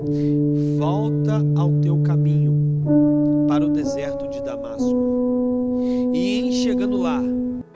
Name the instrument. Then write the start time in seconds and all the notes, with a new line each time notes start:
tuba
0.00 D3
2.86 D4
3.83 C#4
4.78 B3